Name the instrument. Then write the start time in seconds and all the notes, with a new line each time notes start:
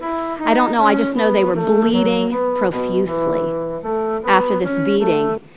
bassoon
0.00 E4
0.38 D#4
0.77 C#4
1.14 B3
1.54 A3
1.92 F#3
2.30 B3
2.70 B2
3.06 E3
3.82 A3
4.23 B3
4.62 C#4
4.99 A3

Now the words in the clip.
I don't know. I just know they were bleeding profusely after this beating,